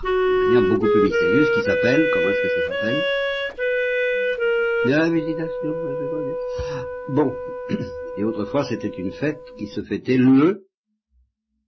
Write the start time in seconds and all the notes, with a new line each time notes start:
0.03 F#4
0.80 G#4
1.09 A#4
1.64 B4
2.70 C#5
3.57 B4
4.38 A#4
4.91 B4